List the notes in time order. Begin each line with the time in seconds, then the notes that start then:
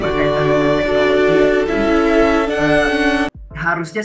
0.00 D3 D4 F#4 D5
0.83 D4 F#4 A4
1.67 C#4 E4 E5
2.46 D4 F#5
2.88 C#4